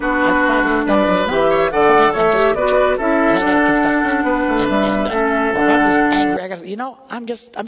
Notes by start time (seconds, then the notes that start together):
0.00 B3 D4 F#4 B4
0.63 A3
0.85 G3 B4 D5
1.07 F#3
1.28 E3 G4 E5
1.49 C#5
1.70 D3 A4 D5 F#5
2.12 A3 C#5 E5
2.34 G4
2.54 B3 F#4 B4 D5
2.97 C#4 E4 A4 E5
3.38 D4 F#5
4.03 C#4
4.23 B3 B4
4.48 A3
4.68 G3 E5
5.09 A3 C#4 A4
5.53 D3 D4 F#5